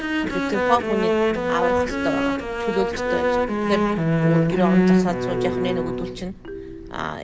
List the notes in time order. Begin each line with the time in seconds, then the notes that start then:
0.00 D#4
0.30 C#4
0.53 B3
0.81 A3
1.34 B3
1.90 C#4
2.39 A#3
2.96 B3
3.48 G#3
3.97 E3
4.55 F#3
5.08 B2